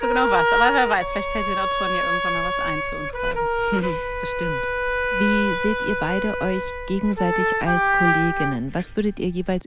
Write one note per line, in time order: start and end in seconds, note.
0.00 0.95 A#4
0.99 3.13 C#5
3.13 3.34 B4
3.34 3.81 A#4
3.81 7.15 B4
7.16 7.64 A4
7.65 8.60 G4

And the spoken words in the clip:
so genau was. Aber wer weiß, vielleicht fällt den Autoren ja irgendwann mal was ein zu uns beiden. Bestimmt. Wie seht ihr beide euch gegenseitig als Kolleginnen? Was würdet ihr jeweils